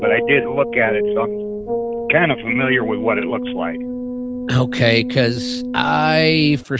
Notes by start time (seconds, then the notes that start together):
0.00 A#3
0.84 G#3
1.66 A#3
2.47 B3